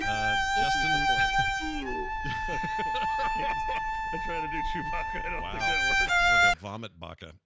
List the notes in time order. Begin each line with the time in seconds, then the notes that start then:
0.00 G5
1.85 A5
5.60 G5
6.08 F5